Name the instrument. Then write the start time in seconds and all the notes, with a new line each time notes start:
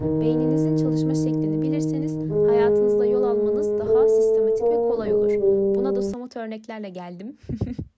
tuba
0.00 D#3
2.28 G#3
3.85 A3
4.59 A#3
5.04 G#3
5.39 G3